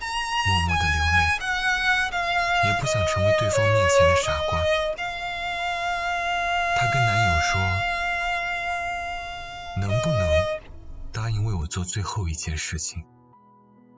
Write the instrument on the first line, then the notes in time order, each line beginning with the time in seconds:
violin
0.00 A#5
0.68 G#5
1.40 F#5
2.11 F5
2.83 D#5
3.52 C#5
4.23 D#5
4.97 F5
9.88 D#5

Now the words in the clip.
默默的流泪，也不想成为对方面前的傻瓜。她跟男友说：“能不能答应为我做最后一件事情？